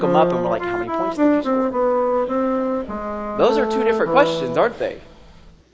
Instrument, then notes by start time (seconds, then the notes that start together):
bassoon
0.00 F3
0.58 F4
0.86 E4
1.16 D4
1.43 C4
1.71 B3
2.27 C4
2.88 G#3
3.45 A3
4.04 E3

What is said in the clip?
them up and we're like, how many points did you score? Those are two different questions, aren't they?